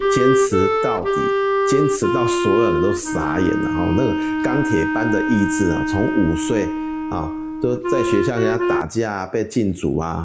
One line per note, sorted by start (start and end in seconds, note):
0.00 0.49 G4
0.49 0.99 A4
1.02 2.00 G4
2.00 3.01 F4
3.01 7.80 D#4
7.81 8.31 F4
8.33 8.57 F#4
8.57 8.81 F4